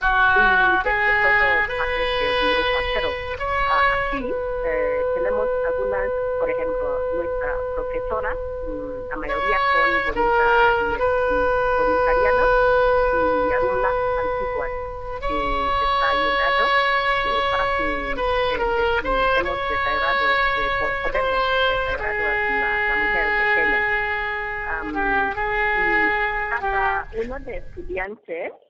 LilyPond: \new Staff \with { instrumentName = "oboe" } { \time 4/4 \tempo 4 = 71 fis'4 gis'4 b'2 | cis''4 b'2.~ | b'2. cis''4 | ais'4 b'2.~ |
b'2 cis''2~ | cis''4. b'8 ais'8 c''8 cis''4~ | cis''4 c''4 gis'2~ | gis'4. g'8 gis'4. g'8 | }